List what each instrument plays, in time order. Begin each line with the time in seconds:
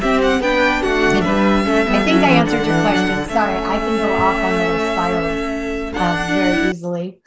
0.00 viola C4, cello C4, violin G4 E5
0.22 violin F#5
0.39 cello B3, viola D4, violin B4 G5
0.81 cello A3, violin F#4 F#5
1.21 cello G3, violin B4 E5
1.64 cello A3, viola C#4, violin A4
1.86 cello G3, viola B3
2.05 cello F#3, viola C#4
2.27 cello E3
2.44 cello D3, viola D4, violin F#5
2.66 cello E3
2.88 cello F#3
3.09 cello D3
3.27 cello A3, viola C#4, violin E5
5.93 viola D4, cello D4, violin F#5
6.52 viola E4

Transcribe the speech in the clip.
Yeah. I think I answered your question. Sorry, I can go off on little spirals uh, very easily.